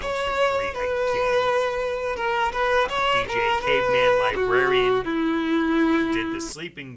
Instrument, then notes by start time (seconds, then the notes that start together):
violin
0.01 C#5
0.74 B4
2.16 A#4
2.52 B4
2.88 C#5
3.28 A#4
3.61 B4
4.35 F#4
5.04 E4